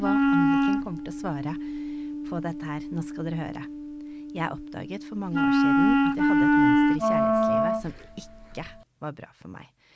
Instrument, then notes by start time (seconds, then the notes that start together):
clarinet
0.00 C#4
0.81 D4
5.32 C#4
6.16 D4
6.98 A3